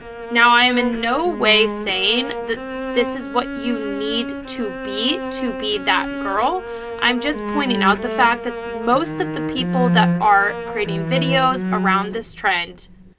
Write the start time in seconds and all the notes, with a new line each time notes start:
0.00 A#3
0.60 B3
0.95 A#3
1.23 G#3
1.90 A#3
2.55 C4
3.18 C#4
4.44 C4
5.73 C#4
6.39 A#3
7.33 G#3
7.65 G3
7.97 A3
8.28 A#3
8.93 D#3
9.58 F3
10.21 A#3
10.85 E3
11.48 F#3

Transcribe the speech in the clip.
Now, I am in no way saying that this is what you need to be to be that girl. I'm just pointing out the fact that most of the people that are creating videos around this trend